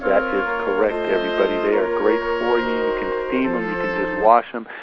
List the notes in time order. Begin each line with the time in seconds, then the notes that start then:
0.00 C4 F4 A#4 C#5
0.44 A#3
0.86 A3 F4 C5 D#5
1.70 A#3 A#4 C#5
2.56 D#3 F#4 C5
3.42 F3 F4 A4
3.87 D#4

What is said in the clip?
That is correct, everybody. They are great for you. You can steam them, you can just wash them,